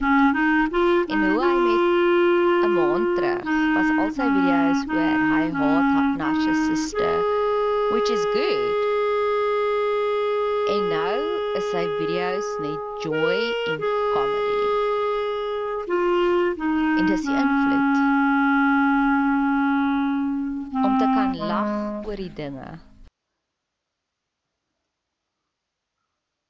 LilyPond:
\new Staff \with { instrumentName = "clarinet" } { \time 4/4 \tempo 4 = 87 cis'8 dis'8 f'8 dis'8 f'2~ | f'4 dis'4 cis'4 dis'4 | cis'4 dis'4 gis'2~ | gis'1~ |
gis'2. ais'4 | gis'2. f'4 | dis'4 cis'2.~ | cis'2 c'4 gis4 | }